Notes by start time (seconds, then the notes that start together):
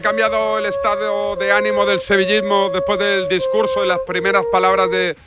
0.00 C#5
1.35 C5
2.07 C#5
3.37 C5
4.07 A#4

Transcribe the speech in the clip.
cambiado el estado de ánimo del sevillismo después del discurso y las primeras palabras de